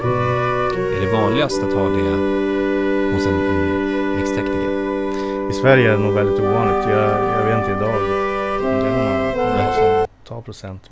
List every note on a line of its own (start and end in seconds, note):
0.00 0.72 B2
0.00 1.11 F#4
0.00 0.71 B4
0.00 0.73 D5
0.71 1.45 F#3
0.71 1.44 A#4
0.71 1.47 C#5
1.11 1.48 E4
1.46 8.59 G3
1.46 6.42 D4
1.46 6.40 B4
1.46 5.66 B4
5.66 7.86 G4
6.40 7.88 B3
6.40 8.60 D5
7.86 9.34 G4
7.86 8.59 B4
8.59 9.32 C4
8.59 10.05 C5
8.59 9.35 E5
9.32 9.69 B3
9.32 10.05 A4
9.32 10.05 F#5
9.73 10.05 A3